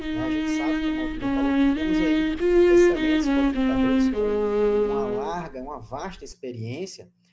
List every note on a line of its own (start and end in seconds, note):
0.00 1.18 D#4
1.21 1.76 C#4
1.76 2.34 D#4
2.40 2.95 F4
2.95 3.22 D#4
3.22 3.52 C#4
3.54 4.12 C4
4.12 5.30 G#3